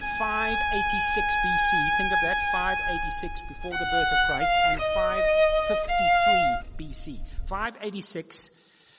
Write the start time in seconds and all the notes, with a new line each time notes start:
0.00 G#5
3.70 F#5
4.39 F5
4.78 D#5
5.87 F5